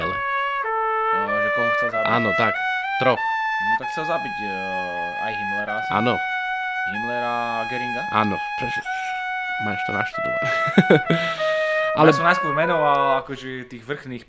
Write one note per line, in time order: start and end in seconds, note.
0.00 0.63 C#5
0.64 1.27 A4
1.27 1.90 D5
1.91 2.54 E5
2.54 2.83 F#5
2.83 3.14 G5
3.16 3.79 A5
3.81 5.67 G#5
5.67 6.93 F#5
6.93 8.82 G#5
8.84 10.11 F#5
10.12 10.73 E5
10.73 11.04 F#5
11.05 11.36 E5
11.37 12.00 D#5
12.02 12.61 C#5
12.61 13.24 B4